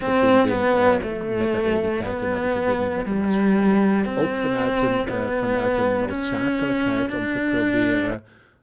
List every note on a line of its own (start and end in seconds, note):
0.00 0.48 C4
0.48 0.99 B3
1.03 2.03 A3
2.03 3.05 B3
3.05 4.05 G3
4.05 5.07 C4
5.08 6.09 B3
6.09 7.09 C#4
7.09 8.11 D4